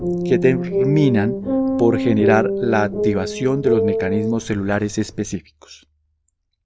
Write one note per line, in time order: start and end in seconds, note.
0.00 0.70 F3
0.70 1.42 G3
1.45 2.17 C4
2.19 2.91 G3
2.94 3.63 G#3
3.63 4.36 A3